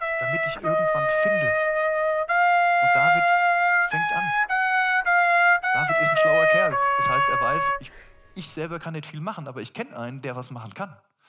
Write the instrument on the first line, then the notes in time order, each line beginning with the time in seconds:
trumpet
0.00 E5
0.63 D#5
2.28 F5
3.90 G#5
4.48 F#5
5.05 F5
5.62 F#5
5.88 E5
6.15 D#5
6.71 C#5